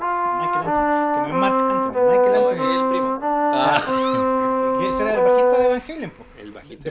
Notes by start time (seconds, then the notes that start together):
0.00 F4
0.65 D4
1.30 C4
1.92 B3
2.56 C4
3.20 D4
3.85 C4
5.14 B3